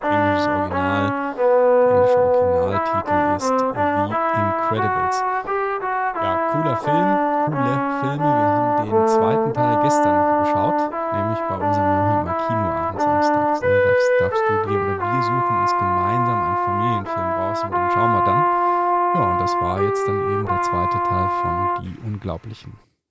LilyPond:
\new Staff \with { instrumentName = "trombone" } { \time 4/4 \tempo 4 = 88 d'4 cis'4 b2 | e'8 d'8 c'8 d'8 e'4 fis'4 | g'8 fis'8 e'4 d'4 cis'4 | d'4 a4 d'2 |
e'4 d'4 e'4 d'4 | b'4 a'8 g'8 f'2~ | f'4 e'4 f'2~ | f'4 g'4 f'2 | }